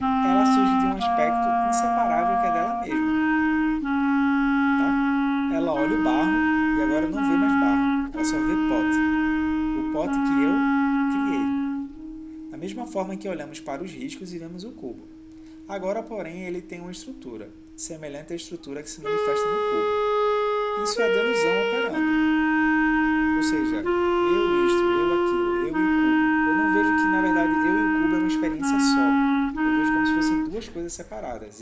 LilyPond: \new Staff \with { instrumentName = "clarinet" } { \time 4/4 \tempo 4 = 63 c'4 ais2 dis'4 | cis'2 dis'4. cis'8~ | cis'8 dis'2 cis'4.~ | cis'8 dis'2.~ dis'8~ |
dis'1 | gis'2 ais'4 dis'4~ | dis'4 f'2 dis'4~ | dis'2 cis'4 dis'4 | }